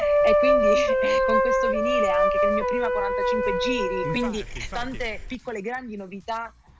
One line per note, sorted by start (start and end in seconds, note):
0.00 0.87 D5
0.87 1.73 C5
1.73 2.60 D5
2.60 4.34 B4